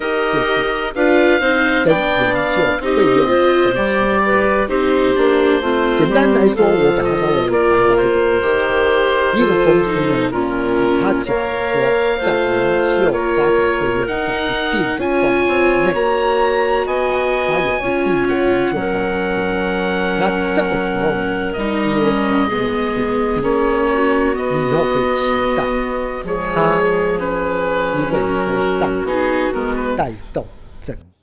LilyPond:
<<
  \new Staff \with { instrumentName = "oboe" } { \time 4/4 \tempo 4 = 64 dis''4 f''4 g''8 f''8 dis''4 | d''4 c''2 f''8 dis''8 | d''8 c''2~ c''8 ais'4 | f''2 cis''4 fis''4 |
gis''4 ais''4 gis''4. fis''8~ | fis''2. dis''4~ | dis''4 cis''4 dis''2 | cis''4 b'4 ais'4 gis'8 ais'16 b'16 | }
  \new Staff \with { instrumentName = "clarinet" } { \time 4/4 ais'4 b'8 c''8 d''4 g'8 c''8~ | c''8 b'8 g'4 f'8 g'8 a'4 | ais'2 a'4 f'4 | cis''4 c''4 ais'2 |
cis''2 dis''4 cis''4 | ais'1 | gis'4. fis'2~ fis'8 | gis'2 fis'2 | }
  \new Staff \with { instrumentName = "viola" } { \time 4/4 g'4 f'8 dis'8 d'4 dis'8 f'8 | g'4 dis'8 d'8 c'4 f'4~ | f'4 g'4 f'8 dis'8 cis'4 | ais'4 f'2 dis'4 |
f'4 fis'2 f'4 | cis'2. dis'8 cis'8 | b4 cis'4 b2 | gis4 cis'2 dis'8 b8 | }
  \new Staff \with { instrumentName = "bassoon" } { \time 4/4 dis'4 d'8 c'8 b4 c'4 | g4 c'8 ais8 a8 g8 f4 | ais4 dis4 f4 ais,4 | ais4 a4 ais4 dis'4 |
cis'8 c'8 ais4 b4 cis'4 | fis2. g4 | gis4 ais4 b2 | f2 fis4 b8 gis8 | }
>>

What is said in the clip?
就是跟研究费用有关系的这一个比例。简单来说，我把它稍微白话一点，就是说呢，一个公司呢，它假如说在研究发展费用在一定的范围内，啊，它有一定的研究发展费用。那这个时候呢，你的 PSR 又偏低，你以后可以期待它因为营收上来，带动整